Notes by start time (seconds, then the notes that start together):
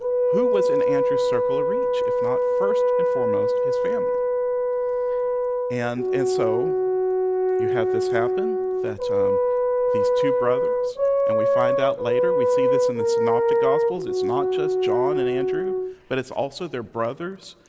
0.00 B4
5.95 F#4
8.98 B4
10.95 C#5
11.97 B4
12.95 A#4
13.95 F#4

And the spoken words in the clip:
who was in Andrew's circle of reach, if not first and foremost his family? And, and so you have this happen that um, these two brothers, and we find out later, we see this in the Synoptic Gospels, it's not just John and Andrew, but it's also their brothers.